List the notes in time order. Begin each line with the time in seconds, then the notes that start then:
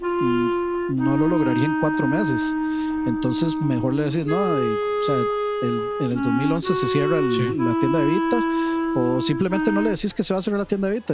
0.00 F4
0.94 D#4
4.25 G#4
6.11 C#4
6.62 F#4
7.55 E4
9.47 D#4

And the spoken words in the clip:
mm, no lo lograría en cuatro meses. Entonces, mejor le decís, no, o sea, en el 2011 se cierra la tienda de Vita, o simplemente no le decís que se va a cerrar la tienda de Vita.